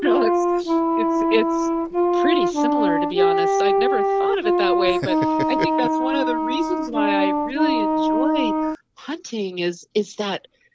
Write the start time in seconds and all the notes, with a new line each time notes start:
0.00 F4
0.62 E4
1.89 F4
2.51 D4
3.12 G4
4.38 F4
5.03 D#4
6.90 D4
7.51 D#4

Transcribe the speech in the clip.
you know, it's it's it's pretty similar to be honest. I've never thought of it that way, but I think that's one of the reasons why I really enjoy hunting is is that